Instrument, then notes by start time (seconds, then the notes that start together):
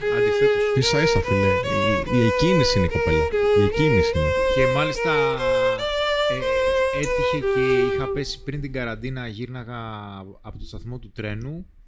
violin
0.00 G#4
0.81 A#4
1.24 B4
1.63 C#5
2.06 B4
2.89 A#4
3.31 G#4
3.72 A#4
4.13 C5
4.94 A#4
5.38 C5
5.78 D5
6.40 C5
7.03 B4
7.41 G4